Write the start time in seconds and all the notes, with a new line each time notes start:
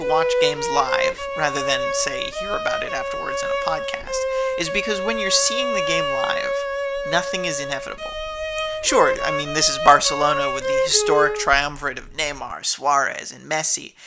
0.00 B4
0.55 A#4
0.85 C5
1.17 C#5
2.31 D#5
2.87 C#5
4.06 C5
4.64 C#5
7.97 D#5
8.87 C5
9.17 C#5
9.44 D#5
10.03 C#5
10.61 C5
10.91 G#4